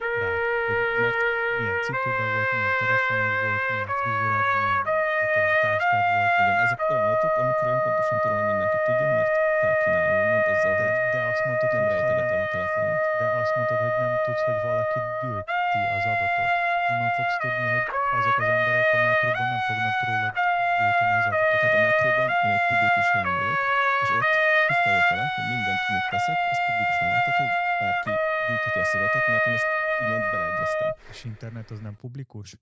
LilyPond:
\new Staff \with { instrumentName = "trumpet" } { \time 4/4 \tempo 4 = 62 ais'2 c''2 | cis''4 dis''4 f''4 dis''4~ | dis''1~ | dis''1 |
f''2 dis''8 cis''8 dis''4 | fis''4 f''4 dis''4 f''4 | cis''4 dis''8 f''8 fis''4 f''4~ | f''4 dis''2. | }